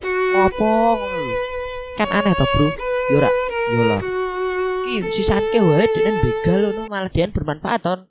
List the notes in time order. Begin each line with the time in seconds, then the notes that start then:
0.03 F#4
0.51 B4
2.01 C#5
2.78 B4
3.49 A#4
4.00 F#4
5.01 A4